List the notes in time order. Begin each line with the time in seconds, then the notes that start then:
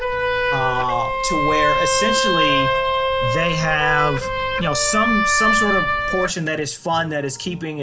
0.00 B4
0.87 C5
3.79 B4
4.20 C5
4.62 D5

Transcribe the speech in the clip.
uh, to where essentially they have you know some some sort of portion that is fun that is keeping